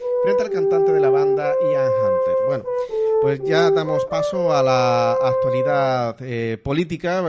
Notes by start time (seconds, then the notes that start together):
0.00 B4
0.47 G4
1.41 C5
2.63 B4
2.89 A4
3.39 G4
3.83 C5
4.10 D5
4.32 C5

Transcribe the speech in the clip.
frente al cantante de la banda Ian Hunter. Bueno, pues ya damos paso a la actualidad eh, política.